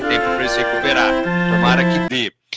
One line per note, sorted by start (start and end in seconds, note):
0.00 0.21 D4
0.00 0.83 F4
0.00 0.41 A4
0.00 0.42 F5
0.21 0.41 C4
0.41 0.81 A#3
0.41 0.82 D5
0.41 1.24 G5
0.81 1.23 C4
0.81 1.24 E4
0.81 2.08 C5
1.24 2.08 F3
1.24 1.66 F4
1.24 2.07 A5
1.70 2.08 E4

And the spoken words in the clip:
tempo para ele se recuperar. Tomara que dê.